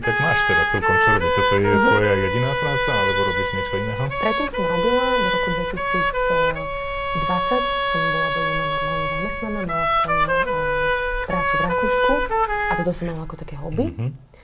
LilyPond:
\new Staff \with { instrumentName = "oboe" } { \time 4/4 \tempo 4 = 149 gis'2 a'4 b'4 | ais'4 b'2.~ | b'2~ b'16 cis''4 b'8.~ | b'2~ b'16 cis''4 b'8.~ |
b'16 cis''2.~ cis''8.~ | cis''1 | e''4 d''8 c''8 b'2 | cis''4 b'4. a'8 gis'4 | }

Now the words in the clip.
tak máš teda celkom čo robiť. Toto je mm-hmm. tvoja jediná práca, alebo robíš niečo iného? Predtým som robila, do roku 2020 som bola do júna normálne zamestnaná, mala som uh, prácu v Rakúsku a toto som mala ako také hobby. Mm-hmm.